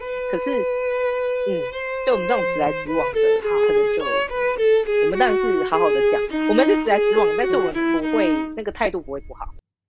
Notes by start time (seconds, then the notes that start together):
0.00 B4
1.72 C5
2.87 B4
3.14 A4
3.43 G#4
4.00 C#5
4.29 B4
4.57 A4
4.86 G#4
5.14 F#4
5.71 G#4
6.30 D#4
6.88 G#4
7.43 F#4
7.74 E4
8.02 D#4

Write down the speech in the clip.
可是，嗯，对我们这种直来直往的，可能就嗯，我们当然是好好的讲，我们是直来直往，但是我们不会那个态度不会不好，